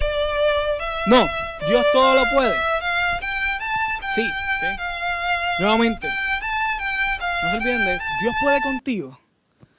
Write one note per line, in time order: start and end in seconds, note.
0.00 0.79 D5
0.79 1.59 E5
1.60 2.00 D5
2.00 2.40 F5
2.42 2.80 E5
2.80 3.20 F5
3.21 3.59 G5
3.59 3.99 A5
4.01 4.77 G5
4.77 5.97 F5
6.01 6.41 G5
6.41 6.79 A5
6.79 7.19 G5
7.20 7.59 F5
7.59 7.99 G5
7.99 8.79 A5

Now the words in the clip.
No, Dios todo lo puede. Sí, ¿ok? Nuevamente, no se olviden de, Dios puede contigo.